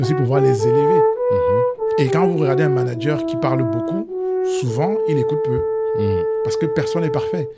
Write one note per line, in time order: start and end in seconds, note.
0.01 0.30 F#4
0.31 0.58 G4
0.58 1.16 A4
1.16 1.74 B4
1.77 2.06 A4
2.06 2.32 G4
2.32 2.90 F#4
2.91 4.07 E4
4.07 4.65 F#4
4.66 7.57 A4